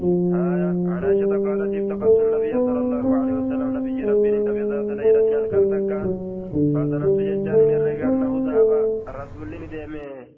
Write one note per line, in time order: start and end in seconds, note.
0.00 1.00 F3
1.00 2.00 G3
2.02 2.52 A3
2.52 3.02 B3
3.02 4.01 C4
4.01 5.01 G#3
5.01 5.51 A3
5.51 6.01 G3
6.01 6.51 F#3
6.52 7.02 D3
7.02 7.50 G3
7.50 8.00 A3
8.01 8.51 C4
8.51 9.01 A3